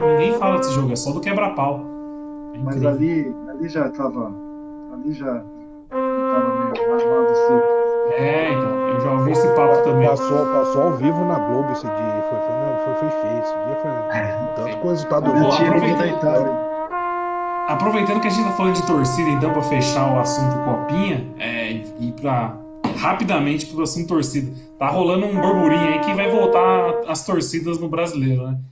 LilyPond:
\new Staff \with { instrumentName = "trombone" } { \time 4/4 \tempo 4 = 71 ais8 c'8 d'2.~ | d'2. c'4 | ais2 c'4 ais4 | c'4 d'4 dis'2~ |
dis'2 d'4 dis'4 | f'2. d'4~ | d'4 dis'2.~ | dis'2 d'4 ais4 | }